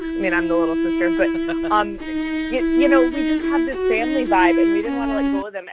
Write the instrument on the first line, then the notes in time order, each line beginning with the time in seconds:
viola
0.00 E4
2.00 D#4
2.58 E4
3.12 D#4
3.41 E4
3.73 F#4
3.97 D#4
4.26 E4
4.84 C#4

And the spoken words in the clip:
I mean, I'm the little sister, but um, you, you know, we just have this family vibe and we didn't want to let go of them.